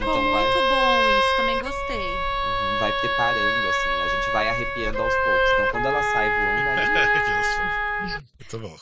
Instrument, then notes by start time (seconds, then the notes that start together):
oboe
0.00 C5
1.64 C#5
4.93 C5
5.73 G#4